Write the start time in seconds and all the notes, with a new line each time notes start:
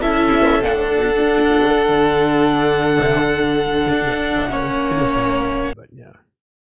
0.00 C#4 E4 A4 E5
0.64 D4 F#5
1.88 D3
3.88 D4
4.48 A#3 C#4 C#5